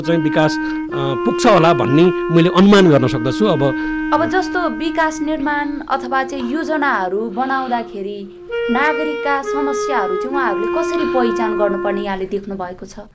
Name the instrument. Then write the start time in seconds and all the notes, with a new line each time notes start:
clarinet
0.00 D#4
0.88 F4
2.72 D#4
5.84 F4
8.49 A#4
9.42 G#4
10.30 F4